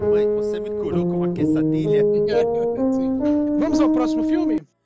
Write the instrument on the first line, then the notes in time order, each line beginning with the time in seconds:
tuba
0.00 G#3
0.91 F3
1.37 D#3
1.83 G#3
2.32 A#3
2.76 C4
3.20 D4
3.70 D#4